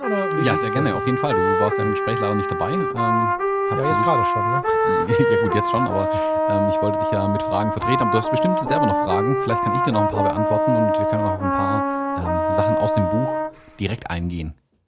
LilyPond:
\new Staff \with { instrumentName = "trombone" } { \time 4/4 \tempo 4 = 142 g'2. a'4 | g'2. f'4 | g'4 f'2 a'4 | ais'4 f'4 dis'2~ |
dis'2~ dis'8 f'4 dis'8~ | dis'8 d'4 g'4 f'4 dis'8 | d'8 dis'2~ dis'8 cis'4~ | cis'4 dis'2. | }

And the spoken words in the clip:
Oder ja, sehr gerne, auf jeden Fall. Du warst ja im Gespräch leider nicht dabei. Ähm, ja, jetzt gerade schon, ne? ja gut, jetzt schon, aber ähm, ich wollte dich ja mit Fragen vertreten, aber du hast bestimmt selber noch Fragen. Vielleicht kann ich dir noch ein paar beantworten und wir können noch auf ein paar ähm, Sachen aus dem Buch direkt eingehen.